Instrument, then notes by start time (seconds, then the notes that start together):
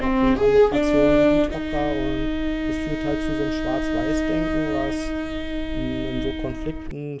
viola
0.00 C4
0.36 G#4
0.72 D4
1.50 D#4